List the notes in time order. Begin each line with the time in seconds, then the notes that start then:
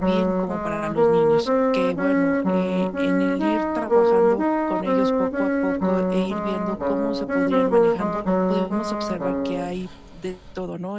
0.00 F#3
0.47 G#3
0.95 A#3
1.45 C4
1.96 C#4
2.43 F#3
2.92 C#4
3.38 D#4
3.89 A#3
4.37 D#4
4.84 C4
5.31 C#4
5.80 F#3
6.28 G#3
6.79 C#3
7.27 C#4
7.50 C4
7.70 A#3
7.99 G#3
8.25 F#3
8.69 G#3
9.18 C#3